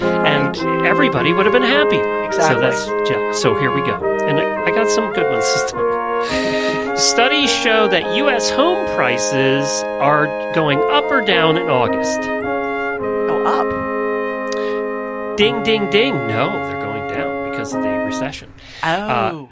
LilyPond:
<<
  \new Staff \with { instrumentName = "trumpet" } { \time 4/4 \tempo 4 = 105 f'4 c''4 cis''4 c''4 | ais'4 c''4 cis''4 dis''4 | c''4 f''4 cis''4 dis''4 | f''4 g''4 gis''2~ |
gis''2~ gis''8. f''4~ f''16~ | f''8. dis''4 f''4 dis''4~ dis''16~ | dis''2. f''4~ | f''2. dis''4 | }
  \new Staff \with { instrumentName = "horn" } { \time 4/4 c'4 g'4 gis'2 | ais'4 gis'2 ais'4 | gis'4 c''4 ais'4 gis'4~ | gis'4 ais'4 c''2~ |
c''2.~ c''8. ais'16~ | ais'4~ ais'16 gis'2~ gis'8.~ | gis'1~ | gis'1 | }
  \new Staff \with { instrumentName = "trombone" } { \time 4/4 gis4 c'4 f'4 dis'4~ | dis'2 f'4 dis'4~ | dis'4 fis'4 f'4 dis'4 | cis'2 dis'2~ |
dis'2~ dis'8. f'8 dis'8 cis'16~ | cis'8. dis'4 cis'4 c'4~ c'16~ | c'2. cis'4~ | cis'2. dis'4 | }
  \new Staff \with { instrumentName = "tuba" } { \time 4/4 f4 e4 f8 g8 gis4 | g4 gis4 g8 f8 g4 | gis4 a4 ais4 c'4 | cis'4 ais4 gis2~ |
gis2~ gis8. a4 ais16~ | ais8. c'4 cis'4 gis4~ gis16~ | gis2. cis4~ | cis2 cis'4 c'4 | }
>>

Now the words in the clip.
and everybody would have been happier. Exactly. So that's, yeah. So here we go. And I got some good ones this time. Studies show that U.S. home prices are going up or down in August. Oh, up. Ding, ding, ding. No, they're going down because of the recession. Oh. Uh,